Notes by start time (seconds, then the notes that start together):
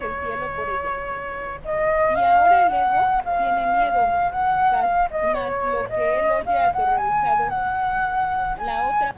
0.00 C#5
1.64 D#5
2.15 F5
2.68 F#5
3.24 F5
4.31 F#5
4.81 F5
5.10 D#5
5.34 C#5
5.89 D#5
6.45 F5
6.72 F#5
6.97 G#5
7.49 F#5
8.58 G#5